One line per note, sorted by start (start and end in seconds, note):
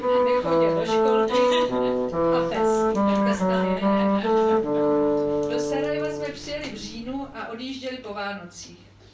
0.00 0.42 B3
0.42 0.85 E3
0.86 1.28 A3
1.28 1.67 B3
1.67 2.10 B2
2.11 2.53 E3
2.53 2.93 A3
2.93 3.36 G3
3.39 3.80 F#3
3.80 4.22 G3
4.22 4.62 A3
4.62 6.31 D3